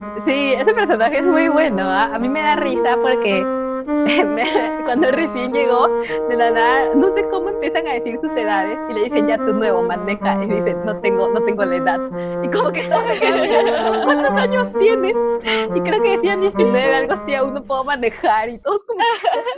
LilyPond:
\new Staff \with { instrumentName = "bassoon" } { \time 4/4 \tempo 4 = 109 gis2 cis'4 cis4 | gis4 ais4 c'4 d'4 | dis'4 gis4 ais4 dis4~ | dis2. dis'4~ |
dis'8 d'8 c'8 ais8 gis8 g8 f4 | ais4 c'4 f2 | c'8 ais8 a8 d'8 g8. ais16 c'8 ais8 | a8 f8 ais8 gis8 g8 dis8 gis4 | }